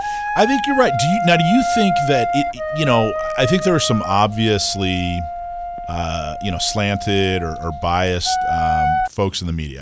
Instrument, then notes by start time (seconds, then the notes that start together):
flute
0.00 G#5
0.85 F5
2.56 D#5
4.23 F5
8.22 F#5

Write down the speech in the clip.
I think you're right. Do you now? Do you think that it? You know, I think there are some obviously, uh, you know, slanted or, or biased um, folks in the media.